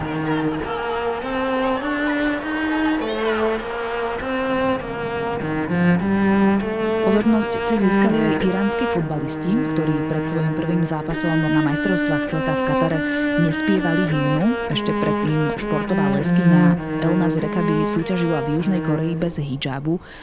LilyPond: \new Staff \with { instrumentName = "cello" } { \time 4/4 \tempo 4 = 100 dis4 ais4 c'4 d'4 | dis'4 a4 ais4 c'4 | ais4 dis8 f8 g4 a4 | ais4 g8 dis8 ais4 dis4~ |
dis2~ dis8 dis'4 d'8~ | d'8 c'4 d'4 dis'8 d'8 c'8 | ais8 gis4 ais8 gis8 g8 f4 | dis4 gis4 ais4 dis4 | }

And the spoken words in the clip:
Pozornosť si získali aj iránsky futbalisti, ktorí pred svojim prvým zápasom na majstrovstvách sveta v Katare nespievali hymnu. Ešte predtým športová leskyňa Elnaz Rekaby súťažila v Južnej Koreji bez hijabu.